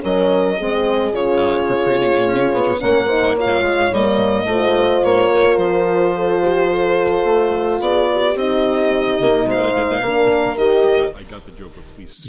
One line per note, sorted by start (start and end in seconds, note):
0.00 0.59 F#3
0.00 0.56 C#4
0.00 0.57 A#4
0.00 1.14 D#5
0.57 1.12 G#3
0.57 1.12 C4
0.57 2.79 G#4
1.12 2.23 C#3
1.12 2.78 F4
1.12 2.80 C#5
2.26 2.53 C#4
2.53 2.80 B3
2.78 3.61 A#3
2.78 3.06 C#4
2.78 3.06 A#4
2.78 3.35 F#5
3.06 3.36 D#4
3.06 3.34 C5
3.34 3.93 F4
3.34 4.45 C#5
3.34 3.93 F5
3.61 3.89 G#3
3.92 4.44 G3
3.92 4.47 A#3
3.92 5.04 D#5
4.44 5.00 A3
4.44 8.36 F4
4.44 5.31 C5
5.04 5.57 A#3
5.04 5.57 C#5
5.31 6.14 A#4
5.57 7.23 F3
5.57 7.80 C5
6.14 6.42 A4
6.42 6.69 G4
6.70 7.81 A4
7.24 7.80 A3
7.80 8.35 B3
7.80 8.09 G#4
7.80 8.37 D5
8.12 9.47 G4
8.35 9.18 C4
8.35 10.05 D#4
8.35 9.49 D#5
9.20 9.45 A#3
9.45 10.01 G#3
9.45 10.01 C5
9.45 10.57 F5
10.01 10.56 A#3
10.01 10.57 D4
10.01 11.12 A#4
10.56 11.12 D#3
10.56 11.13 G4
10.56 11.13 D#5